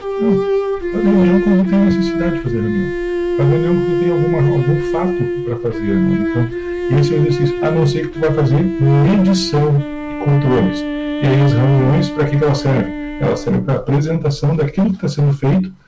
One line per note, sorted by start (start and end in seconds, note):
0.00 0.80 G4
0.80 1.61 F4
1.65 2.45 E4
2.45 5.69 F4
5.71 6.50 E4
6.50 8.12 F4
8.13 9.75 E4
9.75 13.81 D4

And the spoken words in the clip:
Não. Faz reunião quando tem necessidade de fazer reunião. Faz reunião quando tem alguma, algum fato para fazer. Né? Então, esse é o exercício. A não ser que tu vai fazer medição e controles. E aí as reuniões, para que, que elas servem? Elas servem para apresentação daquilo que está sendo feito,